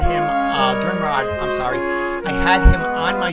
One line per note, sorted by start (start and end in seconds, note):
0.00 0.56 G#3
0.00 0.27 F4
0.00 1.12 C#5
0.00 0.55 F5
0.27 0.54 C#4
0.55 1.11 G3
0.55 1.10 A#4
0.55 1.64 D#5
1.11 1.64 G#3
1.11 1.36 G#4
1.11 1.67 C5
1.36 1.64 F#4
1.64 2.19 C#3
1.64 2.24 F4
1.64 2.22 G#4
1.64 2.19 C#5
2.20 2.74 F#3
2.20 2.77 C#4
2.20 3.03 F#4
2.20 2.75 A#4
2.74 3.29 G#3
2.74 3.30 B3
2.74 3.30 B4
3.03 3.30 F4